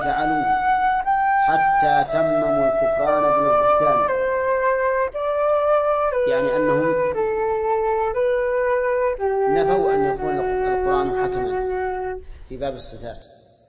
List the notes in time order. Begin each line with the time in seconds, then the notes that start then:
0.00 F#5
1.04 G5
2.07 E5
3.06 D5
4.07 C5
5.13 D5
6.12 B4
7.14 A4
8.14 B4
9.18 G4
10.16 F#4